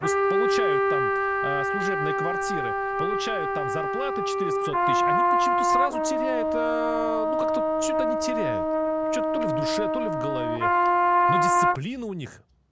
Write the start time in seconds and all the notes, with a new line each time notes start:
0.02 G4
4.73 F4
5.90 D#4
10.60 F4